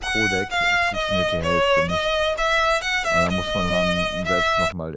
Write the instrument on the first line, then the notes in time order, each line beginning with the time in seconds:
violin
0.02 F#5
0.50 F5
0.93 D#5
1.43 C#5
1.88 D#5
2.37 E5
2.81 F#5
3.04 E5
3.30 D#5
4.24 E5